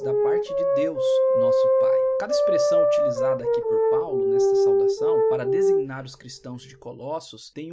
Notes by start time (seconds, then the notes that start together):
0.00 G#4
0.46 C#5
0.94 C5
2.28 D5
3.15 C5
3.42 A#4
3.61 A4
4.08 G4
4.96 A4
5.42 G4